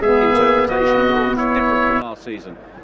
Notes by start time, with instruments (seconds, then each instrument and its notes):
0.00 tuba G#3, saxophone B3, trumpet G#4, oboe E5
0.33 tuba A#3
0.66 tuba B3, trumpet F#4, oboe D#5
1.36 trumpet E4, oboe C#5